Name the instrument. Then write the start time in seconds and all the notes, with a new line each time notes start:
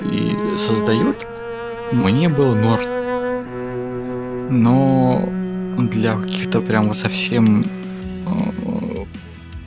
cello
0.00 G#3
1.13 A#3
2.29 B3
3.45 B2
4.60 F#3